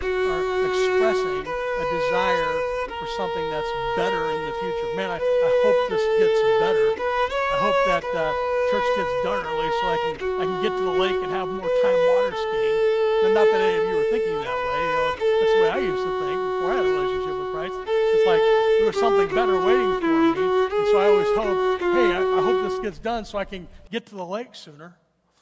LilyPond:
\new Staff \with { instrumentName = "violin" } { \time 4/4 \tempo 4 = 84 fis'2 b'2 | ais'2.~ ais'16 b'8.~ | b'16 a'4. b'8 cis''4 b'8.~ | b'4~ b'16 ais'4 fis'4.~ fis'16~ |
fis'16 b'4 a'2~ a'8.~ | a'16 b'4 a'8. fis'2~ | fis'4 a'4. g'8 fis'4 | e'8 fis'8 gis'4 fis'8 f'8 fis'4 | }